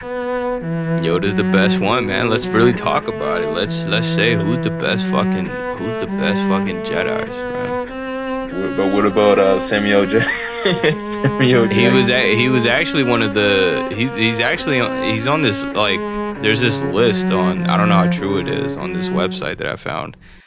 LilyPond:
\new Staff \with { instrumentName = "cello" } { \time 4/4 \tempo 4 = 99 b4 e4 fis4 b,4 | fis8 gis8 a4 e2 | fis4 b8 a8 g4 a4 | b4 c'4 cis'4 c'4 |
cis'4 ais4 gis4 g4 | gis4 cis'4 c'4 ais4 | c'4 cis'4 gis4 cis4 | fis4 f4 cis4 fis4 | }